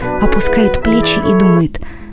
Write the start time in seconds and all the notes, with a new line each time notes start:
0.00 B3 D4 F#4 B4
0.22 A3 C#4
0.41 G#3 B3 E4
0.60 F#3 F#4
0.81 E3 E4 G#4 E5
1.01 D5
1.22 A3 A4 C#5
1.40 G#3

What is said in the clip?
опускает плечи и думает